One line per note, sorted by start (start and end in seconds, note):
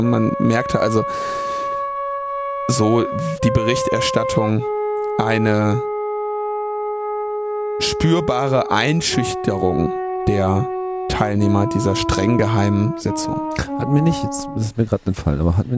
0.00 3.38 C#5
3.38 4.51 C5
4.54 9.05 G#4
9.05 11.32 F#4
11.33 13.02 E4
13.02 13.58 D#4
13.60 14.73 C#4